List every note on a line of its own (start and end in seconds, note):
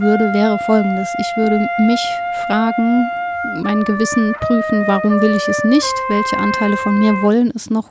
0.00 3.63 F5
3.63 4.36 D5
4.40 5.09 D#5
5.09 5.82 D5
5.82 7.28 C5